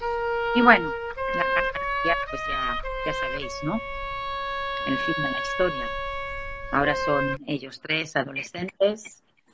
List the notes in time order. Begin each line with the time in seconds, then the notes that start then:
0.00 A#4
1.16 C5
1.72 C#5
2.26 D#5
2.83 C5
3.41 C#5
6.82 C5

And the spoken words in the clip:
Y bueno, la ya, pues ya, ya sabéis, ¿no? El fin de la historia. Ahora son ellos tres adolescentes.